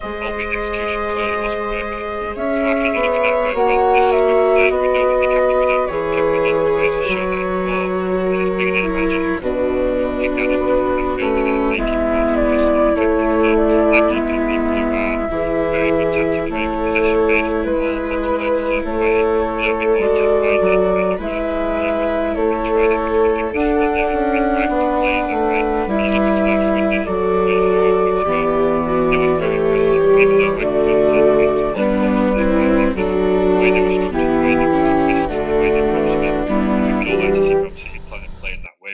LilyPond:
<<
  \new Staff \with { instrumentName = "flute" } { \time 4/4 \tempo 4 = 51 dis''2 e''4 fis''8 e''8 | dis''4 cis''2. | b'2 e''8 d''8 cis''8 d''8 | e''2 cis''4 b'4 |
cis''4 d''4 e''4 cis''4 | fis''2 e''4 d''4~ | d''4 cis''4 d''4 b'4 | a'4 g'4 fis'4 e'8 fis'16 g'16 | }
  \new Staff \with { instrumentName = "viola" } { \time 4/4 c''2 cis''2 | b'2. ais'4 | fis'2 e'2~ | e'4 gis'4 a'4 b'4 |
a'2 b'4 a'4~ | a'4 b'2 a'4 | g'8 fis'8 g'4 fis'4 d'8 e'8 | fis'4 b8 cis'8 d'2 | }
  \new Staff \with { instrumentName = "viola" } { \time 4/4 gis'2. fis'4~ | fis'4 gis'4 fis'4. e'8 | d'4. cis'8 b4 a4 | b4 e'2.~ |
e'4 fis'4 e'2 | d'2 e'4 fis'4 | b4 a8 g8 a4 b8 c'8 | d'4 e'4 a4 b8 g8 | }
  \new Staff \with { instrumentName = "bassoon" } { \time 4/4 gis2 cis'8 b8 ais4 | b4 e4 fis2 | b,4 b8 a8 gis4 a4 | gis4 e4 a4 gis4 |
a4 gis8 fis8 gis4 a4 | d'8 cis'8 b8 a8 g4 fis4 | e2 d4 g4 | fis4 e4 d8 e8 g8 e8 | }
>>